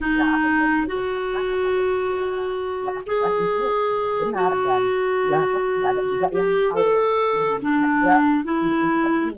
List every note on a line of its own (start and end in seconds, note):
0.00 0.87 D#4
0.87 3.04 F#4
3.06 4.34 G#4
4.34 6.30 F#4
6.31 6.73 G4
6.73 7.60 A4
7.61 8.44 D4
8.44 9.31 E4